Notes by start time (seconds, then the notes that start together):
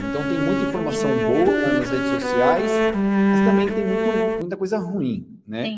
0.00 C#4
0.73 A3
1.46 D4
1.85 C#4
2.21 B3
2.57 A3
2.93 G3
3.69 A3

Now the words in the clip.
Então tem muita informação boa nas redes sociais, mas também tem muito, muita coisa ruim, né?